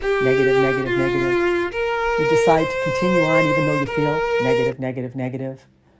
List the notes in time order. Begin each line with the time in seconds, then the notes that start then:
0.02 G4
0.85 F4
1.71 A#4
2.57 C5
3.86 A#4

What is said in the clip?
negative, negative, negative. You decide to continue on even though you feel negative, negative, negative.